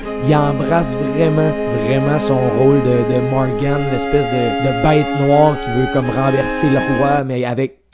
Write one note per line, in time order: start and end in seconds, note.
0.00 3.60 G#3
0.00 3.63 C4
0.00 7.20 G#4
0.00 3.63 D#5
3.63 6.03 C#4
3.63 6.04 C#4
3.63 5.42 F5
5.42 6.02 F#5
6.02 7.20 C4
6.02 7.20 D#4
6.02 7.20 G#5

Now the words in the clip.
il embrasse vraiment, vraiment son rôle de, Morgan, l'espèce de, bête noire qui veut comme renverser le roi, mais avec